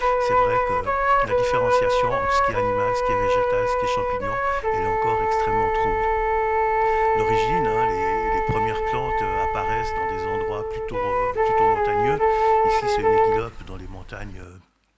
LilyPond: \new Staff \with { instrumentName = "flute" } { \time 4/4 \tempo 4 = 143 b'2 cis''4 b'4~ | b'4 cis''4 b'2~ | b'2 cis''4 a'4~ | a'1~ |
a'1~ | a'1~ | a'2 b'4 a'4 | gis'4 a'4. gis'8 a'4 | }